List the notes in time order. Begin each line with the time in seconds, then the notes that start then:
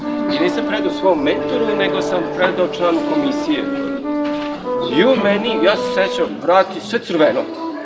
0.00 D4
1.14 D3
2.92 D4
3.51 C#4
4.02 D4
4.63 B3
4.89 A3
5.14 G3
5.44 A3
5.73 B3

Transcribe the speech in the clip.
i nisam predao svom mentoru, nego sam predao članu komisije. I on meni, ja se sećam, vrati, sve crveno.